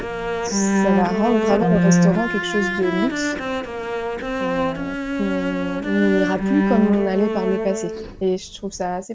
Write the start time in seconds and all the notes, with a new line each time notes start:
0.00 A#3
0.51 G3
1.06 A3
1.60 F3
2.15 F4
2.83 E4
3.10 D4
3.38 C4
3.64 A#3
4.21 C4
4.75 C#4
5.83 D4
6.39 G3
6.94 A3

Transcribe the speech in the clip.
ça va rendre vraiment le restaurant quelque chose de luxe qu'on n'ira plus comme on allait par le passé. Et je trouve ça assez